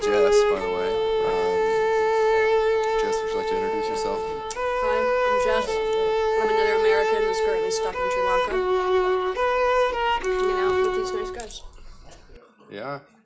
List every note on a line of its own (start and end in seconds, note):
0.00 0.57 G#4
0.59 4.55 A4
4.55 5.66 B4
5.66 7.92 A4
7.93 8.50 B4
8.51 9.35 F#4
9.35 9.92 B4
9.92 10.20 A#4
10.22 11.36 F#4